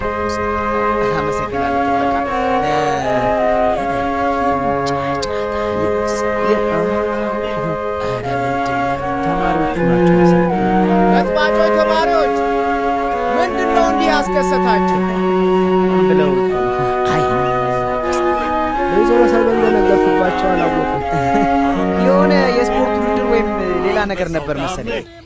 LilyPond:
<<
  \new Staff \with { instrumentName = "flute" } { \time 4/4 \tempo 4 = 80 dis''2 f''4 fis''4 | gis''8 fis''8 f''2 dis''4~ | dis''2. f''4 | fis''4 gis''4 fis''8 f''8 dis''4 |
f''2 fis''4 a''4 | ais''2 fis''2 | gis''2 fis''2 | f''4 dis''2. | }
  \new Staff \with { instrumentName = "flute" } { \time 4/4 c''2 cis''2 | dis''4 cis''2 c''4~ | c''2. cis''4~ | cis''4 b'4 ais'4 c''4 |
cis''1~ | cis''2 dis''2~ | dis''4 cis''8 b'8 ais'4 gis'4~ | gis'4 ais'4 gis'4. fis'8 | }
  \new Staff \with { instrumentName = "viola" } { \time 4/4 gis'2. ais'4 | gis'1~ | gis'1 | cis'8 dis'8 f'4 dis'4 gis'4~ |
gis'2 cis'4 fis'4~ | fis'1 | f'8 dis'8 f'4 fis'4 dis'4 | cis'2 c'2 | }
  \new Staff \with { instrumentName = "cello" } { \time 4/4 gis2 cis'4 c'8 ais8 | c'4 cis'4 cis4 gis4~ | gis2. cis'4 | ais4 f4 fis4 gis4 |
cis'4. b8 a8 gis8 fis4~ | fis2 b2~ | b4 cis'4 dis'4 c'4 | cis'4 fis4 gis2 | }
>>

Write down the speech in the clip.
ውሰድ። አመሰግናለሁ ጥበቃ። የምን ጫጫታ ነው የሚሰማው? ኧረ ምንድን ነው? ተማሪዎቹ ናቸው መሰለኝ። በጥባጮች ተማሪዎች ምንድን ነው እንዲህ ያስደሰታቸው? ምን ብለው እኮ ነው? አይ ለወይዘሮ ሰብለ እንደነገርኩባቸው አላወቁም። የሆነ የስፖርት ውድድር ወይም ሌላ ነገር ነበር መሰለኝ።